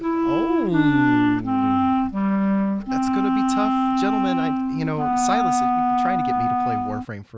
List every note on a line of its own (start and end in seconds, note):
0.00 0.70 E4
0.70 1.41 D4
1.42 2.10 C4
2.10 2.81 G3
2.86 4.93 C4
4.93 7.05 B3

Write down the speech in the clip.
Oh. That's going to be tough. Gentlemen, I you know, Silas, you've been trying to get me to play Warframe for